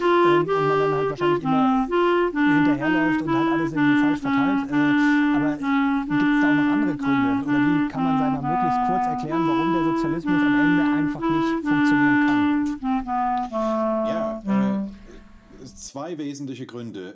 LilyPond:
\new Staff \with { instrumentName = "clarinet" } { \time 4/4 \tempo 4 = 129 f'4 g'4. f'8 c'4 | f'4 d'4 dis'4 e'4 | d'4 cis'4 d'2 | cis'4 d'2 cis'4 |
d'4 c'4 b2 | e'2 d'2 | e'4 d'2~ d'8 c'8 | b4 a2 g4 | }